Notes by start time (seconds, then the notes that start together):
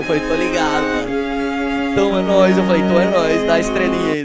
0.00 C4 D#4 G#4 G#5
0.52 F#5
1.03 C#4 F5
2.09 F#3 A#4 D#5
3.11 G#3 C4 G#4
3.65 F#4